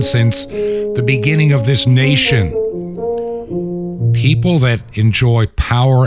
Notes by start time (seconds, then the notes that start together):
0.00 C#4
0.51 G#3
1.49 C#4
2.00 C4
2.25 A#3
2.51 A3
2.71 F3
2.97 A#3
3.49 F3
3.98 A#2